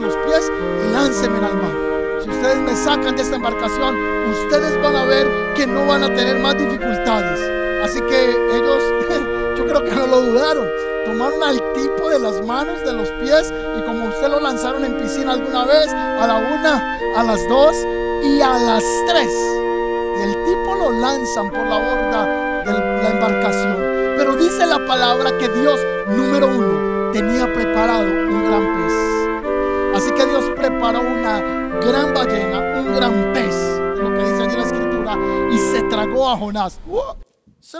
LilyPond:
<<
  \new Staff \with { instrumentName = "trumpet" } { \time 4/4 \tempo 4 = 53 ais'2 gis'4 c''4 | d''4 dis''4 f''8 dis''8 d''4~ | d''8 dis''2~ dis''8 g''4~ | g''2 a''4 ais''4~ |
ais''2. g''4 | f''4 e''8 d''2~ d''8 | e''4 c''4 d''4 e''4 | d''8 e''16 f''16 e''4 d''4 c''4 | }
  \new Staff \with { instrumentName = "clarinet" } { \time 4/4 g'2 dis'4 gis'4~ | gis'4 g'4 c''4 ais'4~ | ais'2 g'4 ais'4~ | ais'2 c''4 d''4~ |
d''1 | b'4 c''2 b'8 a'8 | b'4 a'4 g'8 f'8 e'4 | a'4 g'4. f'8 e'4 | }
  \new Staff \with { instrumentName = "viola" } { \time 4/4 dis'2 c'4 dis'4 | gis4 ais4 f'2~ | f'4 g'2 dis'4~ | dis'2. f'4~ |
f'2. d'4 | g'2 a'4 g'4 | e'2 d'4 c'4~ | c'2 b4 g4 | }
  \new Staff \with { instrumentName = "bassoon" } { \time 4/4 dis8 f8 g8 dis8 gis,4 gis4 | f4 g4 gis4 ais4 | ais,4 dis2. | dis'4 cis'4 c'4 ais4~ |
ais2. b4 | g4 c'4 f4 g4 | gis4 a4 b4 c'4 | f4 g8 f8 g8 f,8 c4 | }
>>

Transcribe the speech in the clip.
los pies y láncenme al mar. Si ustedes me sacan de esta embarcación, ustedes van a ver que no van a tener más dificultades. Así que ellos, yo creo que no lo dudaron. Tomaron al tipo de las manos, de los pies, y como usted lo lanzaron en piscina alguna vez, a la una, a las dos y a las tres. Y el tipo lo lanzan por la borda de la embarcación. Pero dice la palabra que Dios, número uno, tenía preparado un gran pez. Así que Dios preparó una gran ballena, un gran pez, es lo que dice allí la escritura, y se tragó a Jonás. Se